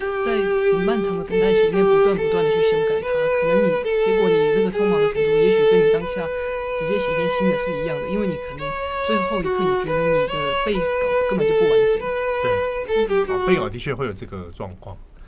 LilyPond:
\new Staff \with { instrumentName = "violin" } { \time 4/4 \tempo 4 = 140 g'2. a'4 | g'4 a'2 b'4~ | b'4 a'2 gis'4 | a'2 b'2~ |
b'1 | cis''2 fis'4 b'4 | cis''4 b'4. a'4. | b'2 a'8 g'8 fis'4 | }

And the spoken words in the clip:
在你漫长的等待期里面不断不断的去修改它，可能你结果你那个匆忙的程度，也许跟你当下直接写一篇新的是一样的，因为你可能最后一刻你觉得你的备稿根本就不完整。对啊，嗯，哦，备稿的确会有这个状况，